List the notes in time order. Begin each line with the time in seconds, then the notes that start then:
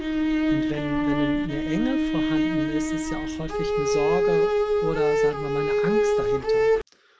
0.00 D#4
0.75 D4
1.48 D#4
3.49 G#4
4.95 A4
5.31 G#4
6.43 A4